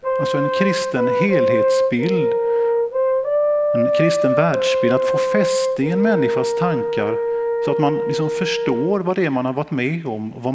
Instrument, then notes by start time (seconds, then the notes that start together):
horn
0.02 C5
0.95 B4
1.29 C5
1.98 A#4
2.91 C5
3.24 D5
4.51 C5
5.82 A#4